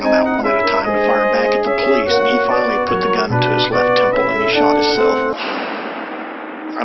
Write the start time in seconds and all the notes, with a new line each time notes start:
0.00 C4 D#4 D#5 G#5
0.24 F#5
0.42 C#4 E4 G#4 E5
0.62 A#4
0.83 G#3 G#4 C5 D#5
1.64 C#4 C#5 E5
2.05 A#3 F#4 F#5
2.48 B3 D5
2.67 B4
2.86 F#3 A#4 C#5
3.29 B2 D4 F#4 B4
3.71 B3 F#4 B4 D5
4.11 C#4 E4 E5
4.31 A4
4.52 D4 F#5
4.96 A3 C4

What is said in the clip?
them out one at a time to fire back at the police, and he finally put the gun to his left temple and he shot himself. I